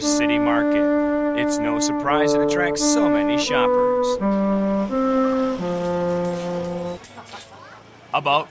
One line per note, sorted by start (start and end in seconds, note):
0.00 2.07 D4
2.07 2.77 D3
2.78 3.46 D4
3.46 4.15 B3
4.19 4.88 G3
4.88 5.58 C4
5.58 6.97 F3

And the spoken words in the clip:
city market. It's no surprise it attracts so many shoppers. About